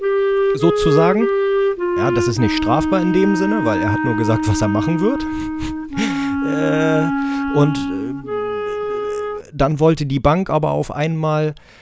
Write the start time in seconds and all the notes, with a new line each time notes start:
0.00 G4
0.58 G#4
1.17 G4
1.76 F4
2.34 D#4
5.89 C#4
8.24 G#4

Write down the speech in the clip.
sozusagen. Ja, das ist nicht strafbar in dem Sinne, weil er hat nur gesagt, was er machen wird. äh, und äh, dann wollte die Bank aber auf einmal